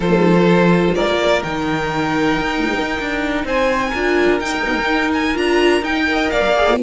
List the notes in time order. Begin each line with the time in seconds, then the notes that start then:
0.00 F3 F4 A4 C5
0.94 A#3 A#4 D5
1.43 D#3 D#4 G5
2.39 D#4
2.99 D4
3.44 C4 C5 G#5
3.89 D4 F4 A#4
4.39 D#4 G5
5.13 G#5
5.34 D4 F4 A#5
5.81 D#4 G5
6.06 A#4 D#5
6.30 A#3 D5 F5
6.56 G#4